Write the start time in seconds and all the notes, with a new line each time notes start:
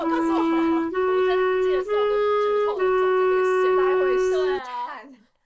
0.00 E4
0.91 F#4
1.85 G#4
2.76 F#4